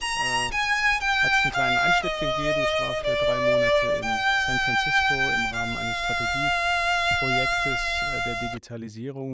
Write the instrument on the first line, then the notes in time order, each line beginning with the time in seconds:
violin
0.00 A#5
0.51 G#5
1.00 G5
1.53 F5
2.02 D#5
3.03 D5
4.02 G5
5.53 F5